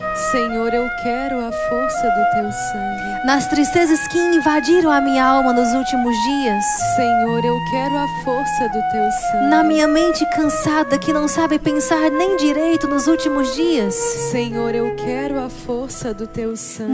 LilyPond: \new Staff \with { instrumentName = "flute" } { \time 4/4 \tempo 4 = 124 dis''4 f''2 dis''4 | f''4 fis''2. | gis''2 f''2 | fis''8 ais''8 gis''4 f''4 ais''4~ |
ais''4 gis''4 fis''4 f''4 | dis''4 f''8 dis''8 cis''2 | c''2 cis''4 c''4 | ais'2 gis'2 | }